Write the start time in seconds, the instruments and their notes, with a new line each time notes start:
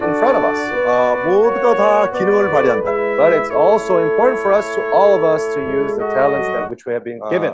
0.00 tuba D4, trombone F#4, horn A4, trumpet D5
0.71 tuba B3, horn B4
1.42 tuba A#3, trumpet C#5, horn C#5
2.12 tuba B3, horn B4, trumpet D5
2.50 tuba A3
2.83 tuba G#3, trombone E4, trumpet E5
3.50 tuba A3, horn A4, trumpet C#5
5.66 tuba G#3
5.99 trombone F#4, trumpet D#5
6.35 tuba F#3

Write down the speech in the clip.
in front of us, 아, 모두가 다 기능을 발휘한다면 but it's also important for us to all of us to use the talents that which we have been given.